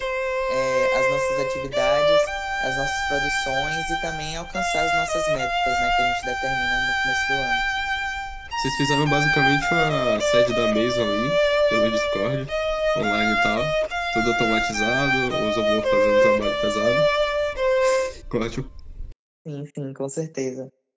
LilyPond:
\new Staff \with { instrumentName = "violin" } { \time 4/4 \tempo 4 = 106 c''2. d''4 | g''1 | f''4 dis''8 f''4. g''4~ | g''2. ais''4 |
g''4 f''8 dis''8 d''8 dis''8 d''4~ | d''2 dis''4 f''4 | dis''8 f''4. g''4 dis''4 | c''4 d''2 c''4 | }